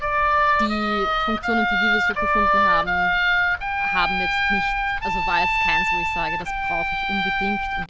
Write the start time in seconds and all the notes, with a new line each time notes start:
0.00 D5
0.69 D#5
1.42 F5
2.15 D5
2.85 F5
3.60 G5
5.01 A5
6.45 G5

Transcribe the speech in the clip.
Die Funktionen, die wir so gefunden haben, haben jetzt nicht also war jetzt keins, wo ich sage, das brauche ich unbedingt und